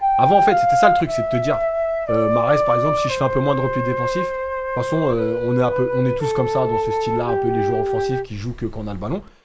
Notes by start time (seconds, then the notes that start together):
0.00 G5
0.50 F5
1.05 E5
2.07 D5
3.08 C5
5.16 B4
6.20 A4
7.25 G4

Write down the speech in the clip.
Avant, en fait, c'était ça le truc, c'est de te dire, euh, Marès, par exemple, si je fais un peu moins de repli défensif, de toute façon, euh, on, est un peu, on est tous comme ça, dans ce style-là, un peu les joueurs offensifs qui jouent que quand on a le ballon.